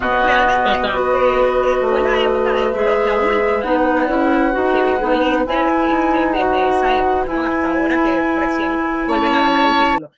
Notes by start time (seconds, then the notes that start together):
0.00 B2 B3 F#4 D#5
0.90 B3 F#4 B4
1.80 A3
2.73 G#3 G#4 E5
3.62 B3 D#4 F#5
4.07 C#4 E4
4.52 D#4 F#4
5.00 B3 D#4
5.45 E4 G#5
5.90 D#4
6.33 F#4 F#5
7.26 E4 G#5
9.07 C#4 C#5 A5